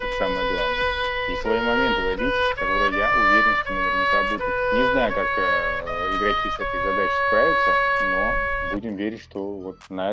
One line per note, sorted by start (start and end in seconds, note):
0.00 1.44 B4
1.44 2.17 A#4
2.18 2.54 B4
2.56 2.91 C#5
2.91 3.64 D5
3.65 4.38 C#5
4.39 5.09 B4
5.09 5.82 C#5
5.85 6.59 D#5
6.59 8.77 C#5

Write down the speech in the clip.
это самое главное и свои моменты забить, которые я уверен, что наверняка будут. Не знаю, как э, игроки с этой задачей справятся, но будем верить, что вот на